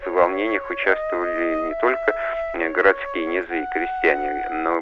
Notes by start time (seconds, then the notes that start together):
0.00 C#5
0.85 D#5
1.69 E5
2.57 C#5
3.47 F#5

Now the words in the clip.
волнениях участвовали не только городские низы и крестьяне, но